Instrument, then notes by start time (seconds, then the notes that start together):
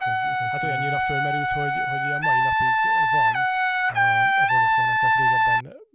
trumpet
0.00 F#5
2.22 A5
3.34 F#5
3.94 G5
4.48 A5